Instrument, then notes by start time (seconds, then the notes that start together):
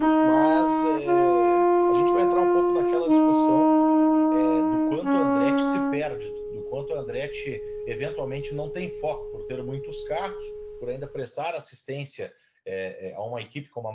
saxophone
0.00 D#4
1.02 F4
3.02 D#4
4.99 C#4
5.99 G#4